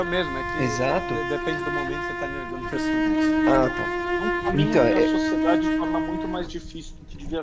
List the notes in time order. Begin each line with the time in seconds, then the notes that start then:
0.00 F4
2.71 D#4
3.63 F4
4.56 D#4